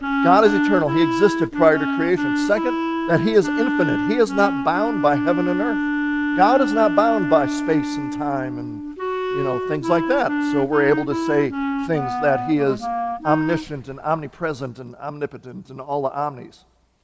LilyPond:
\new Staff \with { instrumentName = "clarinet" } { \time 4/4 \tempo 4 = 141 cis'4 d'4 e'4. d'8 | cis'4 d'4 e'2 | d'2 cis'4 d'4~ | d'1~ |
d'1~ | d'4 fis'2 e'4 | d'4 dis'4 e'4 cis'4 | b4. ais16 gis16 ais4 dis'4 | }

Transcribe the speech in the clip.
God is eternal. He existed prior to creation. Second, that He is infinite. He is not bound by heaven and earth. God is not bound by space and time and, you know, things like that. So we're able to say things that He is omniscient and omnipresent and omnipotent and all the omnis